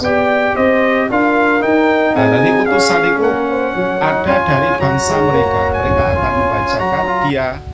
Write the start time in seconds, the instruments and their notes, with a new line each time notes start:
0.00 tuba B3, trombone G4, horn D5, trumpet G5
0.55 tuba C4, horn C5, trumpet D#5
1.09 tuba D4, trombone F4, horn A#4, trumpet F5
1.60 trombone D#4, tuba D#4, trumpet G5
2.13 tuba C4, horn G#4, trumpet G#5
2.65 trombone C#4, tuba C#4, trumpet F5
3.20 tuba A#3, horn A#4, trumpet F#5
3.50 horn C5
3.72 tuba F#3, horn C#5
4.03 trombone D#4
4.26 tuba C#4, trombone F4, trumpet G#5
4.79 tuba F#3, trombone F#4, trumpet A#5
5.09 tuba G#3
5.30 tuba A#3
5.73 trumpet G#5
5.86 tuba C#4
6.14 trombone F4
6.78 tuba F#3, trombone F#4, trumpet A#5
7.06 trombone F4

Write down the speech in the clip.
iku. Nah, tadi utusan itu ada dari bangsa mereka. Mereka akan membacakan dia